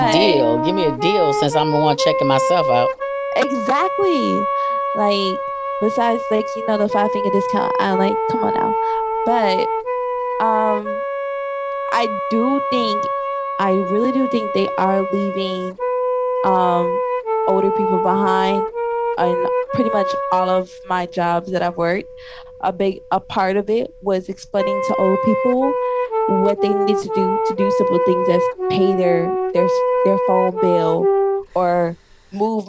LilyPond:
\new Staff \with { instrumentName = "saxophone" } { \time 4/4 \tempo 4 = 61 dis'4 gis'8 ais'8 c''4 cis''4~ | cis''2. b'4 | a'2 b'4 cis''4~ | cis''1 |
b'4. a'4. ais'8 b'8 | cis''4 b'2.~ | b'4 c''4 b'8 a'8 g'8 a'8 | b'4 fis'4 b'4 a'8 g'8 | }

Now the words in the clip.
but, deal. Give me a deal since I'm the one checking myself out. Exactly. Like, besides like, you know, the five finger discount, I'm like, come on now. But um I do think I really do think they are leaving um, older people behind and pretty much all of my jobs that I've worked. A big a part of it was explaining to old people what they needed to do to do simple things as pay their their their phone bill or move